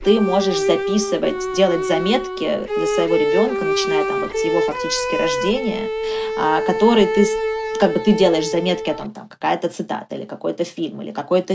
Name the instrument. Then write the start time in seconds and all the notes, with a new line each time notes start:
violin
0.04 G4
1.21 F#4
2.67 G#4
3.08 A4
3.48 G4
4.32 A4
4.71 B4
5.53 A4